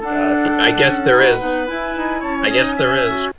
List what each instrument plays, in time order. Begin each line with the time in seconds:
0.00 clarinet D4, bassoon D4, oboe A4, flute F#5
0.83 bassoon C#4
1.10 bassoon D#4, clarinet F#4, oboe B4
1.38 bassoon B3, clarinet D#4
1.66 clarinet E4, bassoon E4, flute G#5
1.96 bassoon D#4
2.20 bassoon C#4, oboe C#5, flute A5
2.36 flute G#5
2.50 clarinet D#4, oboe D#5
2.75 clarinet C#4, oboe E5
3.07 clarinet F#4